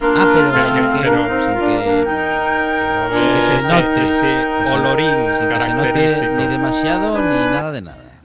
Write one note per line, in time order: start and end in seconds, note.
0.00 0.50 A#3
0.00 0.53 D4
0.00 1.04 F4
0.00 0.52 A#4
0.50 1.02 A3
0.50 1.04 C4
0.50 2.04 F5
1.04 1.28 A#3
1.04 1.27 D4
1.04 7.12 A#4
1.27 1.54 C4
1.27 1.53 D#4
1.53 1.83 D4
1.53 1.79 F4
1.83 2.08 A#3
1.83 2.05 D4
2.04 3.08 D#4
2.04 3.10 D#4
2.04 3.08 G5
3.09 3.61 D4
3.09 3.63 F4
3.09 3.61 G#5
3.61 4.64 D#4
3.61 7.62 D#4
3.61 7.11 G5
4.64 6.58 D#3
6.60 7.11 D#4
7.11 7.62 D4
7.11 7.62 B4
7.11 7.62 G#5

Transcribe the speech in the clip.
Ah, pero, sin, que, sin que que no de se ese, note ese olorín sin característico. Que se note ni demasiado ni nada de nada.